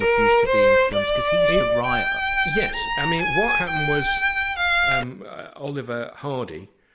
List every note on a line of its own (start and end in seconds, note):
0.00 0.45 A#4
0.45 0.91 C5
0.92 1.83 D5
1.83 2.73 G5
2.73 3.18 A#5
3.18 3.64 G#5
3.66 4.56 G5
4.56 5.02 F5